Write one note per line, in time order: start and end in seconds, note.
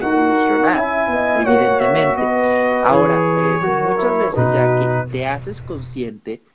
0.00 0.73 D#4
0.00 0.73 F#4
0.00 0.72 A#4
0.00 0.72 F#5
0.72 1.07 C#4
0.72 1.45 E4
0.72 1.08 E5
0.72 1.45 G#5
1.07 1.43 B3
1.07 1.44 D#5
1.44 2.16 A#3
1.44 2.90 F#4
1.44 2.16 C#5
1.44 1.79 F#5
1.79 2.16 E5
2.16 2.88 B3
2.16 3.61 B4
2.16 2.89 D#5
2.89 3.60 E3
2.89 3.62 G#4
2.89 4.36 C#5
3.60 4.33 F#3
3.60 3.97 F#4
3.60 4.33 A#4
3.97 4.33 E4
4.33 5.08 B2
4.33 5.07 D#4
4.33 5.05 F#4
4.33 5.08 B4